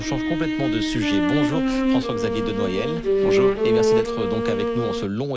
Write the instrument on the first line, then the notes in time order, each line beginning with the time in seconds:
viola
0.00 D#4
1.01 D4
1.51 C4
2.02 A#3
3.04 G3
3.56 A3
4.03 A#3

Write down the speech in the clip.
change complètement de sujet. Bonjour François-Xavier Denoyel. Bonjour. Et merci d'être donc avec nous en ce long